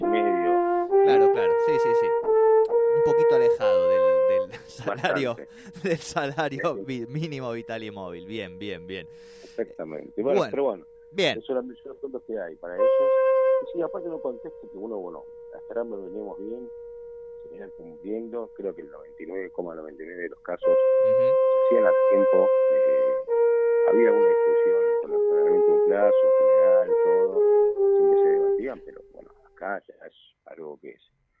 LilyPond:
\new Staff \with { instrumentName = "horn" } { \time 4/4 \tempo 4 = 67 f'4 g'8 ais'4 a'8 ais'4 | c''4 ais'2.~ | ais'1~ | ais'2~ ais'16 c''4 ais'8.~ |
ais'1~ | ais'2. c''4~ | c''2 ais'2 | gis'4 c''4 ais'8 gis'8 g'4 | }